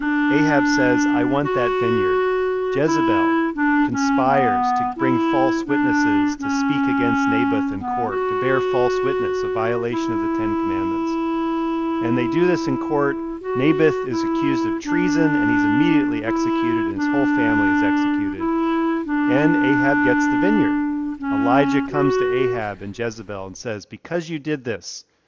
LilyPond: \new Staff \with { instrumentName = "clarinet" } { \time 4/4 \tempo 4 = 85 d'2 fis'2 | e'4 d'8 cis'8 b4 e'4 | d'4 cis'2 b8 fis'8~ | fis'2 e'2~ |
e'2. fis'4 | e'4 d'2 e'4 | d'2 e'4 d'4~ | d'2 cis'4 fis'4 | }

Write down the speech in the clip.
Ahab says, I want that vineyard. Jezebel conspires to bring false witnesses to speak against Naboth in court, to bear false witness, a violation of the Ten Commandments. And they do this in court. Naboth is accused of treason, and he's immediately executed, and his whole family is executed. And Ahab gets the vineyard. Elijah comes to Ahab and Jezebel and says, Because you did this,